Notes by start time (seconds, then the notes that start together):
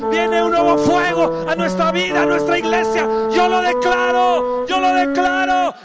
0.00 A3
0.55 D3
1.05 E3
1.55 F#3
2.07 D3
2.60 A3
3.63 B3
4.68 C#4